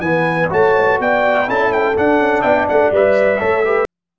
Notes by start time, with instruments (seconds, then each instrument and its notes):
0.00 tuba E3, trombone B3, horn B4, trumpet G#5
0.49 tuba A3, trombone F#4, horn C#5, trumpet A5
0.99 tuba B3, horn D5, trumpet G5
1.46 tuba C#4, trombone E4, horn A4, trumpet A5
1.72 trumpet G5
1.96 trombone D4, tuba D4, trumpet F#5
2.20 tuba C#4
2.42 tuba B3, horn D5, trumpet G5
2.68 tuba A3, trumpet F#5
2.91 tuba G3, trombone B4, trumpet E5
3.39 tuba A3, trombone A4, horn C#5
3.65 trombone G4, horn B4